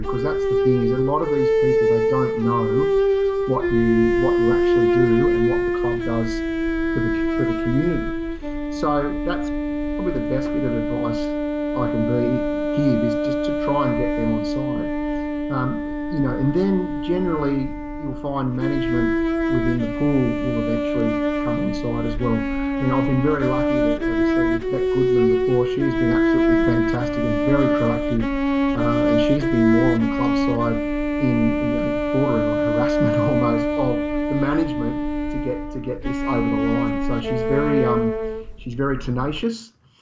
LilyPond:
\new Staff \with { instrumentName = "viola" } { \time 4/4 \tempo 4 = 50 g'4 a'4 g'4 f'4~ | f'4 e'2 d'4~ | d'1~ | d'2.~ d'8 e'8~ |
e'8 d'2 cis'4 d'8 | e'8 fis'4 e'4 d'4 cis'8 | d'8 e'8 cis'8 d'2~ d'8~ | d'2 cis'4 a4 | }